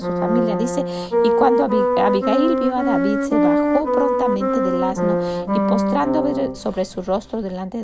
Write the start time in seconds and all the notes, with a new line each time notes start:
0.00 F3
1.10 A#3
1.68 B3
2.20 C4
2.75 C#4
3.29 D4
3.83 B3
4.38 C4
4.95 F3
5.46 G3
6.00 C3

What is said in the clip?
su familia, dice, y cuando Abigail vio a David, se bajó prontamente del asno y postrando sobre su rostro delante